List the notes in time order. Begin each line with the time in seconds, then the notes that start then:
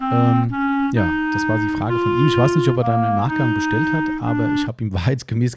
0.00 C4
0.49 C#4
0.93 D#4
1.86 F4
2.79 A#3
3.26 D#4
4.21 D4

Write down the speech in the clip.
Ähm, ja, das war die Frage von ihm. Ich weiß nicht, ob er dann im Nachgang bestellt hat, aber ich habe ihm wahrheitsgemäß